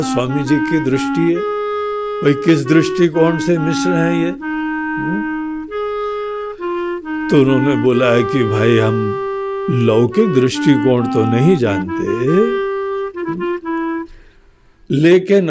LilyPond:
\new Staff \with { instrumentName = "clarinet" } { \time 4/4 \tempo 4 = 137 c'8 cis'8 dis'4 cis'4 gis'4~ | gis'2 fis'4 dis'4 | cis'2 dis'2~ | dis'4 gis'2 f'4 |
dis'4 d'4 g'2~ | g'2. fis'4 | d'4 c'4. d'8 e'8 f'8 | g'2 f'16 e'16 f'8 e'4 | }